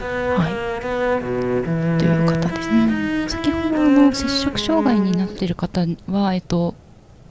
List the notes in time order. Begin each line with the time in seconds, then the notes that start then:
0.00 B3
0.42 A#3
0.82 B3
1.21 B2
1.66 E3
2.49 E4
2.88 D#4
3.30 E4
3.76 C4
4.12 C#4
4.52 G#3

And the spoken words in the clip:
はいという方ですね。うん先ほどあの摂食障害になっている方は、えっと、た